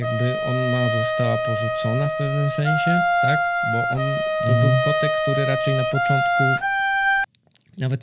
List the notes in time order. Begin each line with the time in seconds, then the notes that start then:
0.01 D#5
2.64 F5
3.96 D#5
5.93 F5
6.60 G5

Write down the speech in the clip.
jakby ona została porzucona w pewnym sensie, tak? Bo on to Mhm. był kotek, który raczej na początku nawet